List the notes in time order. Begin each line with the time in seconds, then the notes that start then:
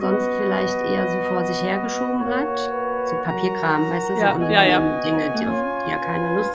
0.00 B3 F#4 B4 D#5
2.19 A#3 C#5
2.70 B4
3.28 F#3 A#4 A#5
4.36 B3 D#5 G#5
5.45 C#4 F4 C#5
6.01 B4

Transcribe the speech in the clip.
sonst vielleicht eher so vor sich hergeschoben hat. So Papierkram, weißt du, so ja, ja, ja. unangenehme Dinge, die, auf Mhm. die ja keiner Lust